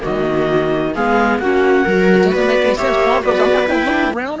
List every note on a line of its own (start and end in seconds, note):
0.00 0.96 D#3
0.00 0.92 A#3
0.00 0.93 F#4
0.00 0.95 D#5
0.94 1.39 G#3
0.94 1.42 B3
0.94 1.40 G#4
0.94 1.38 F5
1.38 1.84 A#3
1.38 1.88 C#4
1.38 1.84 F#4
1.38 2.30 F#5
1.84 2.32 F#3
1.84 2.77 F#4
1.84 2.30 A#4
2.30 2.78 B3
2.30 2.76 B4
2.30 2.76 D5
2.76 3.23 A#3
2.76 3.20 G4
2.76 3.22 C#5
2.76 3.21 E5
3.20 3.69 B3
3.20 3.66 F#4
3.20 4.14 B4
3.20 3.67 D5
3.67 4.14 E4
3.67 3.89 E4
3.67 4.13 G5
3.89 4.12 D4